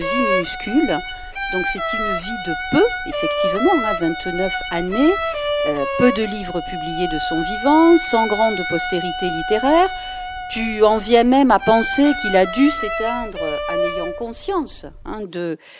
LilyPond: \new Staff \with { instrumentName = "violin" } { \time 4/4 \tempo 4 = 135 cis''4 fis''2 g''4 | e''4 fis''2 d''4 | e''4 fis''2 e''4 | d''4 cis''4 fis''2~ |
fis''1~ | fis''1~ | fis''2 g''4 fis''4 | e''2 d''2 | }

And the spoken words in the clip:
vie minuscule, donc c'est une vie de peu, effectivement, hein, 29 années, euh, peu de livres publiés de son vivant, sans grande postérité littéraire. Tu en viens même à penser qu'il a dû s'éteindre en ayant conscience hein, de